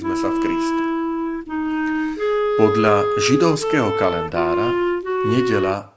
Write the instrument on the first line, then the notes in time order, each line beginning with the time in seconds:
clarinet
0.00 E4
1.46 D#4
2.16 G#4
3.58 A4
4.33 F4
5.02 F#4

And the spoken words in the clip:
sme sa v Krista. Podľa židovského kalendára Nedela